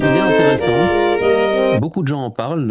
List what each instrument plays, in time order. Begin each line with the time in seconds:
0.00 tuba C4, horn D#4, violin G4, clarinet C5
0.27 violin A4
0.59 tuba A#3, horn F4, violin A#4, clarinet D5
0.89 tuba G#3
1.20 tuba G3, horn A#3, clarinet D#5
1.51 horn C4